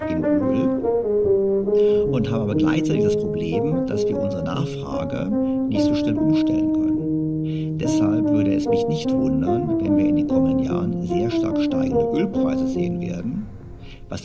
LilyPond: \new Staff \with { instrumentName = "tuba" } { \time 4/4 \tempo 4 = 146 dis'8 d'8 c'4 ais8 gis8 g4 | gis4 cis4 dis4 gis4~ | gis8 ais8 c'8 gis8 cis'4 cis4 | cis'4 c'4 d'4 dis'4~ |
dis'4 dis2 dis'4 | d'4 ais4 c'4 f'8 e'8 | d'4 c'4 f4 f'8 e'8 | d'8 c'8 ais4 c'4 f4 | }